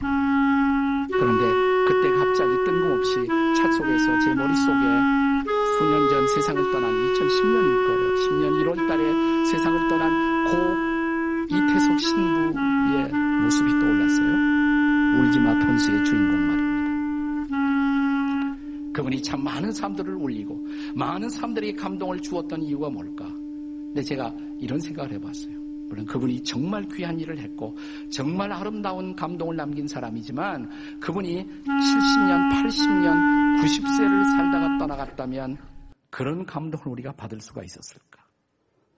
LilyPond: \new Staff \with { instrumentName = "clarinet" } { \time 4/4 \tempo 4 = 55 cis'4 fis'2 e'8 dis'8 | cis'4 gis'4 fis'2 | e'2~ e'8 d'8 e'8 cis'8 | d'1 |
cis'4 d'2.~ | d'1~ | d'1~ | d'4 cis'4 d'4 cis'4 | }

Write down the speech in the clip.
그런데 그때 갑자기 뜬금없이 차 속에서 제 머릿속에 수년 전 세상을 떠난 2010년일 거예요. 10년 1월 달에 세상을 떠난 고 이태석 신부의 모습이 떠올랐어요. 울지마 톤스의 주인공 말입니다. 그분이 참 많은 사람들을 울리고 많은 사람들에게 감동을 주었던 이유가 뭘까? 근데 제가 이런 생각을 해봤어요. 물론 그분이 정말 귀한 일을 했고 정말 아름다운 감동을 남긴 사람이지만 그분이 70년, 80년, 90세를 살다가 떠나갔다면 그런 감동을 우리가 받을 수가 있었을까?